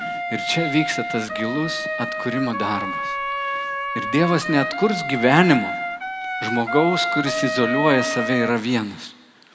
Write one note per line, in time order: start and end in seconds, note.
0.00 1.26 F5
1.28 2.51 D#5
2.51 4.40 C#5
4.40 4.72 D#5
4.72 5.98 F5
6.00 6.63 F#5
6.66 7.24 F5
7.24 8.50 D#5